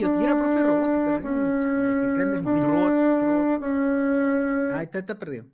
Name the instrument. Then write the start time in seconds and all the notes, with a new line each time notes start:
bassoon
0.00 D4
1.22 C#4
2.44 D4
3.59 C#4